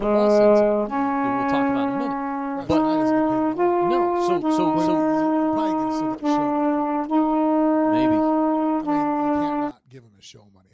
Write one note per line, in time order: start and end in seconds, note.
0.00 0.87 G#3
0.87 2.64 C#4
2.67 3.54 D#4
3.54 4.39 F4
4.39 6.15 D#4
6.19 7.06 D4
7.06 8.82 D#4
8.82 9.71 D4